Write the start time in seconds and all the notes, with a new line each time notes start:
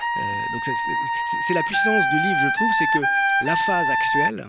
0.00 A#5
1.72 G5
2.56 A5
3.01 G5
3.45 A5